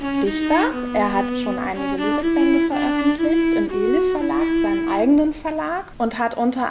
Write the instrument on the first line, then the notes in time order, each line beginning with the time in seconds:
viola
0.00 C#4
0.26 D#4
0.71 B3
1.75 C#4
1.98 D4
2.22 E4
2.71 D4
3.18 E4
3.70 F#4
4.19 E4